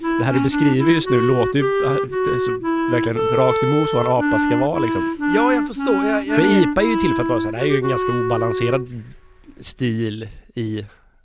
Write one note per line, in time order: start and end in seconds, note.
0.00 0.25 E4
0.25 0.49 C#4
0.49 0.75 D4
0.76 1.02 E4
1.02 1.54 F#4
1.57 2.08 G4
2.08 2.59 F#4
2.59 3.11 E4
3.13 4.16 A4
4.16 4.68 D4
4.71 5.16 E4
5.16 5.68 D4
5.75 6.24 C#4
6.24 6.76 D4
6.76 7.54 E4
7.56 7.68 F#4
7.68 7.81 G4
7.81 8.85 F#4